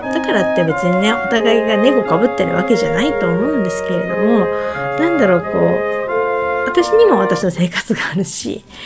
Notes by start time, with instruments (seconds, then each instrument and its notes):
0.00 tuba C4, trombone D#4, horn D#5, trumpet G#5
0.67 tuba C#4, trombone F4, horn C#5, trumpet F5
1.05 trombone F#4
1.36 tuba G#3, trombone G#4, horn C5, trumpet D#5
2.04 tuba C#4, horn C#5, trumpet F5
2.40 tuba C4
2.72 tuba A#3, trombone A#4
3.08 tuba G#3
3.36 tuba F#3, trumpet D#5
4.07 tuba G#3, trombone G#4, horn C5
4.73 tuba C#3, horn C#5, trumpet F5
5.39 tuba G#3, horn C5, trumpet D#5
6.07 tuba A3, trombone F4, trumpet F5
6.74 tuba A#3, horn A#4, trumpet D5